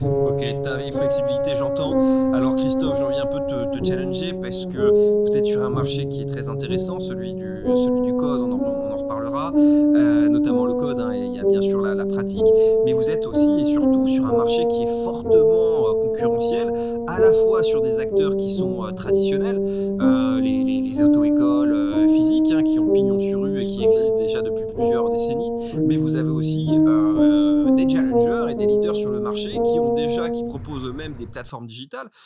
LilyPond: \new Staff \with { instrumentName = "tuba" } { \time 4/4 \tempo 4 = 63 cis4 cis'4 c'4 cis'4 | fis4 gis4 cis4 fis4 | b4 cis'4 d'4 b4 | g4 a4 d'8 c'8 ais4 |
a4 ais4 a4 g8 fis8 | g4 c'4 d'4 dis'4 | g4 a4 ais4 dis4 | dis'8 d'8 c'8 ais8 gis4 ais4 | }